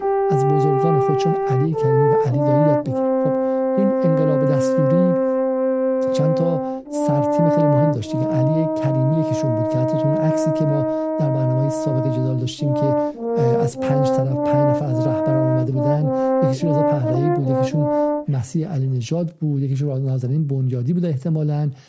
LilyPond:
\new Staff \with { instrumentName = "horn" } { \time 4/4 \tempo 4 = 105 g'2. a'4 | d'4 c'2.~ | c'1 | d'2 dis'2~ |
dis'1~ | dis'2 d'4 ais4 | c'4 d'4 dis'4. d'8 | c'4 d'8. dis'16 f'8 c'8 d'4 | }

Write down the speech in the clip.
از بزرگان خود چون علی کریمی و علی دایی یاد بگیر. خب این انقلاب دستوری چند تا سرتیم خیلی مهم داشتی که علی کریمی یکیشون بود که حتی تو عکسی که ما در برنامه سابق جدال داشتیم که از پنج طرف پنج نفر از رهبران اومده بودن. یکیشون رضا پهلوی بود یکیشون مسیح علی نژاد بود یکیشون نازنین بنیادی بود احتمالا